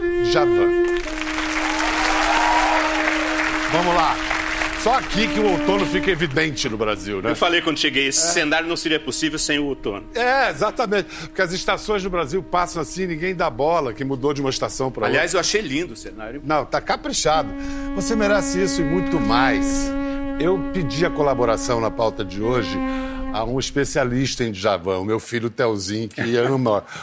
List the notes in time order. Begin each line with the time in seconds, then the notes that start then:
0.00 F4
1.04 D#4
5.11 D4
6.11 D#4
17.32 C#4
22.40 C4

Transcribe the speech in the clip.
Javan. Vamos lá. Só aqui que o outono fica evidente no Brasil, né? Eu falei quando cheguei, esse é. cenário não seria possível sem o outono. É, exatamente. Porque as estações no Brasil passam assim, ninguém dá bola, que mudou de uma estação para outra. Aliás, eu achei lindo o cenário. Não, tá caprichado. Você merece isso e muito mais. Eu pedi a colaboração na pauta de hoje a um especialista em Djavan, o meu filho Telzinho, que ama